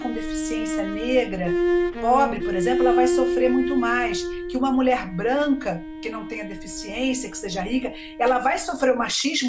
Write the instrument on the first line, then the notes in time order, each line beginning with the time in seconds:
viola
0.00 D#4
1.44 F4
1.93 A#3
2.40 F4
4.79 D#4